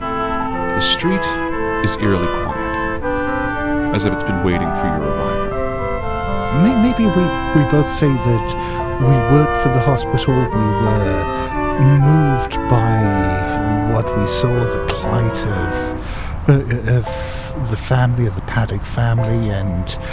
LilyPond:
<<
  \new Staff \with { instrumentName = "flute" } { \time 4/4 \tempo 4 = 120 a'2 b'4 c''4 | d''4 c''4 b'4 a'4~ | a'4 g'4 d''4 e''4 | f''2 g''2 |
a''2 f''2 | g''8 a''8 ais''4 a''2 | g''4 a''8 g''8 fis''2 | e''8 d''8 cis''2 b'4 | }
  \new Staff \with { instrumentName = "oboe" } { \time 4/4 e'4 a'4 gis'4 a'4 | b'4 a'4 g'4. fis'16 e'16 | fis'4 d'4 b'4 c''4~ | c''1~ |
c''2 d''2 | c''4 ais'4 dis''4 d''8 c''8 | b'4 a'2. | b'2 ais'4 fis'4 | }
  \new Staff \with { instrumentName = "clarinet" } { \time 4/4 c'2 e'2 | f'4 e'4 d'2~ | d'8 c'8 b4 g'2 | a'2 e'2 |
f'1 | e'8 fis'8 g'2 fis'4 | g'4 e'4 d'2 | fis'4 g'4 fis'8 e'8 dis'4 | }
  \new Staff \with { instrumentName = "bassoon" } { \time 4/4 a4 f4 e4 a4 | gis4 a4 b8 c'8 d'4 | d4 g2 c'8 b8 | a8 g8 f4 c'2 |
f2 ais2~ | ais8 a8 g4 d'8 c'8 d'4 | e'4 cis'4 d'2 | b4 e4 fis4 b,4 | }
>>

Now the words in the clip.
The street is eerily quiet as if it's been waiting for your arrival. Maybe we, we both say that we work for the hospital. We were moved by what we saw, the plight of, of the family, of the Paddock family, and